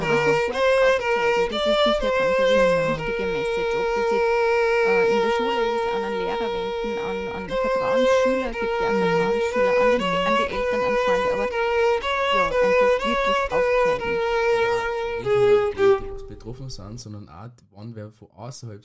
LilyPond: \new Staff \with { instrumentName = "violin" } { \time 4/4 \tempo 4 = 120 ais'4 c''4 ais'4 d''4 | c''2 ais'2~ | ais'1~ | ais'2. c''4~ |
c''4 ais'2 b'4 | cis''4 b'2 ais'4 | cis''4 b'4 cis''4 b'4 | ais'2~ ais'8 gis'4 g'8 | }